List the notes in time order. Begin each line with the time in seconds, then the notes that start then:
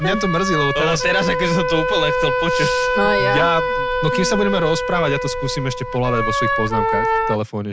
0.00 C#5
0.98 B4
6.03 C#5
6.70 A4